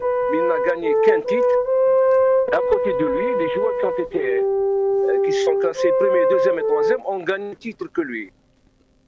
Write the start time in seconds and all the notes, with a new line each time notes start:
0.00 B4
0.81 A4
1.24 B4
1.64 C5
2.46 B4
4.11 G4
5.75 C5
6.56 A4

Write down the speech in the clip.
mais il n'a gagné qu'un titre. À côté de lui, les joueurs qui ont été, euh, qui sont classés premier, deuxième et troisième ont gagné le titre que lui.